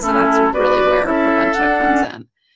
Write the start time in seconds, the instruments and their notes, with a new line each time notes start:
0.00 bassoon A3, clarinet C#4, oboe E4, flute A4
0.51 bassoon B3, clarinet F#4, oboe B4, flute D5
1.02 bassoon C#4, clarinet E4, oboe A4, flute E5
1.53 bassoon D4, flute F#5
1.60 clarinet D4
1.81 clarinet C#4